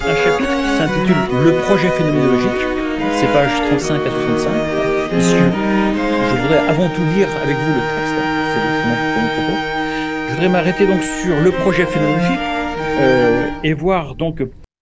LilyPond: <<
  \new Staff \with { instrumentName = "violin" } { \time 4/4 \tempo 4 = 141 f''4 fis''4. e''8 dis''4~ | dis''2. f''4~ | f''4 dis''2.~ | dis''2 f''2 |
g''1~ | g''1~ | g''1 | f''2 g''2 | }
  \new Staff \with { instrumentName = "violin" } { \time 4/4 cis''2 b'8 ais'8 b'4~ | b'4 fis'2 b'4 | ais'8 gis'8 fis'2 g'4 | gis'4 ais'4 c''4 ais'4~ |
ais'1~ | ais'1~ | ais'2. c''4~ | c''4 ais'2. | }
  \new Staff \with { instrumentName = "viola" } { \time 4/4 gis'4 cis'4 fis'2~ | fis'4 b4 dis'2 | d'4 ais2. | c'4 dis'2 d'4 |
dis'1~ | dis'1~ | dis'1~ | dis'4 d'4 dis'4 d'4 | }
  \new Staff \with { instrumentName = "cello" } { \time 4/4 cis'8 b8 ais8 gis8 fis4 b4~ | b4 b,4 b8 ais8 gis4 | ais4 dis2. | f4 g4 gis4 ais4 |
dis1~ | dis1~ | dis4 dis'4. d'8 c'8 ais8 | gis8 f8 ais4 dis2 | }
>>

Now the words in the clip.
un chapitre qui s'intitule Le projet phénoménologique, Hein, c'est page 35 à 65. Hein. Ici, je, voudrais avant tout lire avec vous le texte, hein. c'est mon premier propos. Je voudrais m'arrêter donc sur le projet phénoménologique euh, et voir donc